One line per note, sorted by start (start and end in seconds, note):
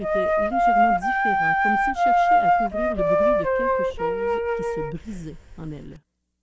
0.00 0.50 D#5
0.50 1.00 F5
1.01 1.95 G5
1.95 2.69 F5
2.71 2.96 D#5
2.96 3.43 D5
3.43 3.93 C5
3.97 4.96 A#4